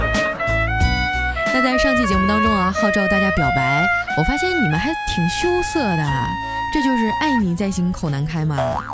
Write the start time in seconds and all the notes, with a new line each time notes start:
0.00 D#5
0.38 E5
0.67 F#5
1.35 E5
1.71 D#5
2.03 C#5
2.74 D#5
3.36 F5
4.06 F#5
4.70 G#5
6.06 A#5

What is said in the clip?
那在上期节目当中啊，号召大家表白，我发现你们还挺羞涩的，这就是爱你在心口难开嘛。